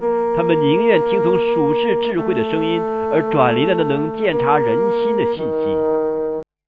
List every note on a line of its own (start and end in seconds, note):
0.00 2.14 A#3
2.16 4.30 A3
4.30 5.36 A#3
5.36 6.43 D#3